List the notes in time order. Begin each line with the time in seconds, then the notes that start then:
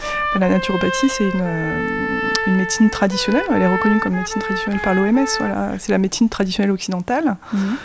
0.00 D5
0.40 C5
1.43 A4
3.10 B4
3.48 A4
4.12 G#4
4.29 A4
4.71 G#4
5.13 A4